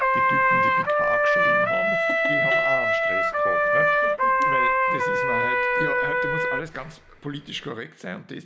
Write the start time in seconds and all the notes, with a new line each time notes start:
0.00 C5
0.86 D5
1.66 E5
3.33 D5
4.19 C5
4.98 B4